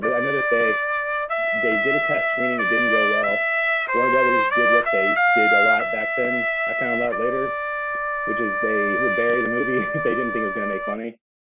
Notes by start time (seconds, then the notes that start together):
0.02 D5
1.29 E5
2.58 D5
3.23 E5
3.87 C5
4.50 D5
4.85 E5
5.16 F5
5.79 E5
7.11 D5